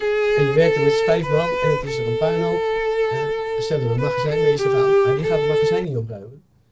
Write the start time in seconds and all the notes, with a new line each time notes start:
0.00 G#4
0.58 A4
1.22 B4
1.86 A4
3.97 B4
4.31 A4
4.58 G4
5.22 A4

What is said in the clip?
en je werkt er met vijf man en het is er een puinhoop, dan stellen we een magazijnmeester aan, maar die gaat het magazijn niet opruimen.